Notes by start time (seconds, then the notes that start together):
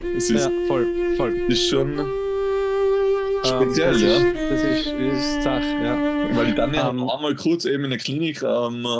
0.02 F4
1.94 G4
3.88 F4
4.35 D#4
4.83 D4